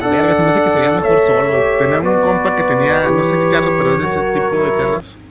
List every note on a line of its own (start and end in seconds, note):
0.00 1.02 D4
0.00 1.51 A4
0.00 1.01 D5
0.00 1.00 F#5
1.01 2.01 A3
1.01 2.01 C#5
1.01 2.03 E5
1.51 2.01 G4
2.01 3.01 B3
2.01 3.03 F#4
2.01 4.02 B4
2.01 3.01 D5
3.01 4.01 E3
3.01 4.02 G4
3.01 5.00 C#5
4.01 5.00 F#3
4.01 4.52 F#4
4.01 5.00 A#4
4.52 5.00 E4